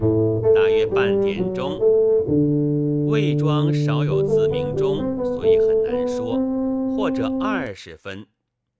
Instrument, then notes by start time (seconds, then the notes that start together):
tuba
0.00 A2
0.42 A3
0.90 G3
1.37 F#3
1.79 A3
2.27 D3
4.09 G3
4.28 A3
4.51 B3
4.74 G3
4.97 C4
5.17 B3
5.42 A3
5.87 B3
6.30 C4